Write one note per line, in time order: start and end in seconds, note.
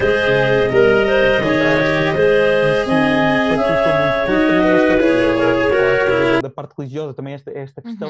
0.00 0.68 G#3
0.00 0.69 G#4
0.00 0.71 C5
0.00 2.86 D#5
0.69 1.40 G3
0.69 1.41 A#4
0.69 1.07 A#4
1.07 1.42 C5
1.40 2.12 D#3
1.40 1.78 G#4
1.40 2.14 C#5
1.79 2.15 G4
2.14 2.85 G#3
2.14 4.26 G#4
2.14 2.86 C5
2.85 3.56 C4
2.85 3.58 D#5
2.85 3.56 G#5
3.56 4.27 C#4
3.56 4.63 C#5
3.56 4.27 E5
4.26 4.98 D#4
4.26 4.98 F#4
4.26 5.00 D#5
4.63 5.35 B4
4.98 5.69 E4
4.98 5.71 G#4
4.98 6.41 C#5
5.37 5.54 A#4
5.54 5.71 G#4
5.70 6.41 F#4
5.70 6.08 F#4
5.70 6.41 A#4
6.09 6.41 E4